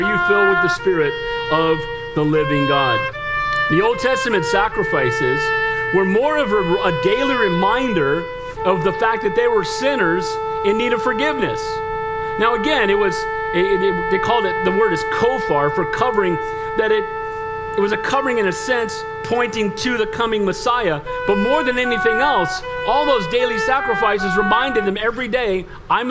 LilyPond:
\new Staff \with { instrumentName = "oboe" } { \time 4/4 \tempo 4 = 77 f'4 ais'2 c''4 | d''4 c''8 ais'8 a'2 | b'2. a'4~ | a'1~ |
a'1~ | a'1~ | a'2. b'4 | fis'4 b'4 a'8 g'8 fis'4 | }